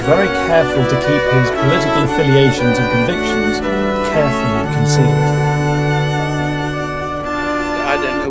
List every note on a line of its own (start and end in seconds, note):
0.00 0.51 A#3
0.00 0.51 C#4
0.00 1.02 F#4
0.00 0.53 F#5
0.51 1.51 B3
0.51 0.77 D4
0.51 1.54 D5
0.78 1.02 E4
1.02 1.54 F#4
1.02 1.54 B4
1.51 2.03 C#4
1.51 2.05 E4
1.51 2.56 A4
1.51 2.06 E5
2.05 2.57 D4
2.05 4.12 D4
2.05 2.58 F#5
2.56 3.10 B3
2.56 3.08 B4
2.56 3.09 G5
3.09 3.62 A3
3.09 3.61 F#4
3.09 3.60 F#5
3.61 4.12 G3
3.61 4.12 B4
3.61 4.65 E5
4.12 4.64 A3
4.12 4.65 C#4
4.12 6.70 A4
4.64 7.22 D3
4.64 7.24 D4
4.64 7.23 F#5
6.71 8.26 D5
7.23 8.26 D4
7.23 8.26 F4
7.23 8.26 A5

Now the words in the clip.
very careful to keep his political affiliations and convictions carefully concealed. I don't know